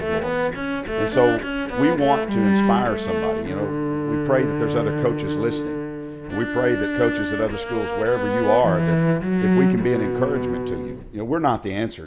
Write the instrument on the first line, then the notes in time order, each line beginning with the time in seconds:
cello
0.00 A3
0.22 B3
0.55 C#4
0.87 A3
1.12 D4
1.42 C#4
1.69 B3
1.99 A3
2.27 G3
2.88 A3
3.45 D3
6.30 D4
7.50 A#3
8.06 B3
8.63 E3
9.21 F#3
9.81 B2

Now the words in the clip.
of Lords. And so we want to inspire somebody. You know, we pray that there's other coaches listening. And we pray that coaches at other schools, wherever you are, that if we can be an encouragement to you, you know, we're not the answer.